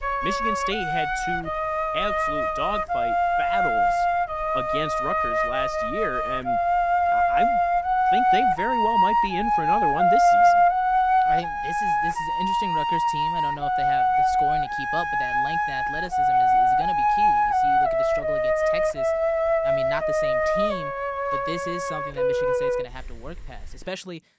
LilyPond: \new Staff \with { instrumentName = "flute" } { \time 4/4 \tempo 4 = 84 cis''4 fis''4 dis''2 | f''2 dis''2~ | dis''4 f''2 fis''4 | ais''4 gis''4 f''4 fis''4 |
gis''4 ais''2 fis''4~ | fis''8 gis''2 fis''4 gis''8~ | gis''8 fis''8 e''8 dis''4 e''4. | dis''4 cis''2 b'4 | }